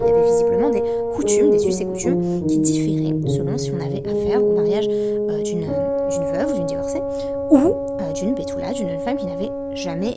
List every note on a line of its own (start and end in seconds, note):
0.00 1.21 A#3
1.22 1.62 G#3
1.62 2.03 F#3
2.03 2.41 F3
2.41 3.22 D#3
3.25 4.04 C#3
4.04 5.66 G#3
5.67 10.13 C#4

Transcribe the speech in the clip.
Il y avait visiblement des coutumes, des us et coutumes qui différaient selon si on avait affaire au mariage euh, d'une veuve ou d'une divorcée ou euh, d'une Betula, d'une femme qui n'avait jamais